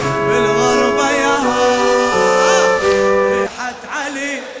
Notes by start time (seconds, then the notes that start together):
0.00 C#3 E4 G#4 C#5
0.72 C#4
1.06 A#4
1.41 B3 F#4 B4 D5
1.78 G4
2.11 F#3 A4 C5
2.80 G3 G4 B4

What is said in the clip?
بالغربة يا ريحة علي.